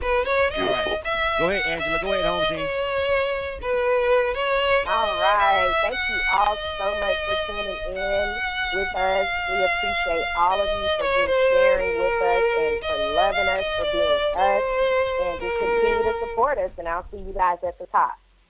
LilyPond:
\new Staff \with { instrumentName = "violin" } { \time 4/4 \tempo 4 = 117 b'8 cis''8 dis''4 e''4 fis''8 e''8 | dis''4 cis''2 b'4~ | b'8 cis''4 dis''4 e''4 fis''8~ | fis''8 dis''2. fis''8~ |
fis''4. f''2~ f''8~ | f''8 dis''4 cis''8 c''4 ais'4~ | ais'4 dis''4 f''8 dis''8 d''4 | c''2 ais'2 | }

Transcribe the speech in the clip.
Beautiful. All right. Go ahead, Angela. Go ahead, home team. All right. Thank you all so much for tuning in with us. We appreciate all of you for just sharing with us and for loving us, for being us, and just continue to support us. And I'll see you guys at the top.